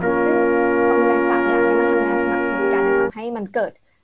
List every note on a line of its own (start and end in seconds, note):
0.00 3.10 A#3
0.00 3.10 C#4
0.00 2.57 F4
0.00 3.10 A#4
2.57 3.09 G4